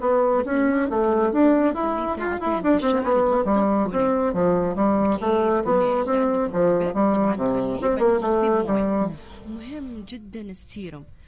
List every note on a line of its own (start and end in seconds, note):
0.00 0.43 B3
0.45 0.88 C#4
0.89 1.32 A3
1.32 1.74 D4
1.74 2.17 E4
2.18 2.40 F4
2.40 2.62 E4
2.63 2.81 D4
2.81 3.02 C4
3.03 3.44 B3
3.44 3.88 G3
3.92 4.33 C4
4.33 4.75 F3
4.75 5.18 G3
5.20 5.63 A3
5.64 6.05 B3
6.05 6.48 C4
6.52 6.94 F3
6.94 7.36 G3
7.36 7.80 C3
7.81 7.99 C4
7.99 8.20 A#3
8.21 8.64 A3
8.66 9.09 G3